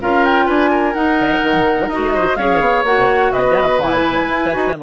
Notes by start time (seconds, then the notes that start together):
0.00 C#4 F4 A#4 F5
0.24 G5
0.46 D4 B4 G#5
0.70 A#4
0.93 D#4 F#5
1.43 D#3
1.86 D#4 F#4 D#5
2.14 C5
2.35 C#4 G#4 C#5 F5
2.60 B3
2.84 A#3 F#4 F#5
3.32 B3 B4 D#5
3.81 E3 E4 G#5
4.28 E4
4.50 D#4 F#4